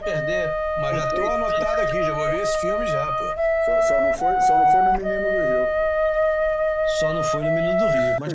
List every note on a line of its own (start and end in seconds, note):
0.00 3.36 D#5
3.36 4.16 E5
4.17 4.97 F#5
5.01 7.40 D#5
7.40 8.18 E5